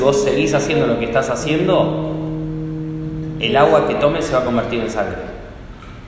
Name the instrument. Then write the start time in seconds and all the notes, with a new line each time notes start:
tuba
0.00 G#3
0.71 A#3
1.39 D#3
3.45 G#3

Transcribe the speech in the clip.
vos seguís haciendo lo que estás haciendo, el agua que tomes se va a convertir en sangre.